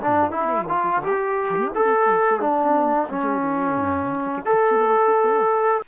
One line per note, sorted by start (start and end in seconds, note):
0.00 0.31 D4
0.31 0.65 E4
0.68 1.02 F4
1.03 1.71 G4
1.74 2.40 A4
2.40 3.08 D4
3.09 4.45 C#4
4.45 5.81 A4